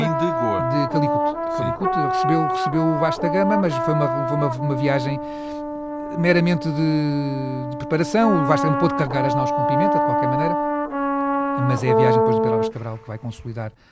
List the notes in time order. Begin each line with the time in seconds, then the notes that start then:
0.00 E4
0.90 D4
1.33 E4
1.83 F#4
2.72 E4
3.19 D4
3.65 E4
4.55 D4
8.19 C#4
9.11 D4
10.89 C#4
11.81 A3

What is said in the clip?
Samorim de Goa. De Calicut. De Calicut recebeu, recebeu o Vasta Gama, mas foi uma, foi uma, uma viagem meramente de, de preparação. O Vasta Gama pôde carregar as naus com pimenta, de qualquer maneira mas é a viagem depois do Pedro Alves Cabral que vai consolidar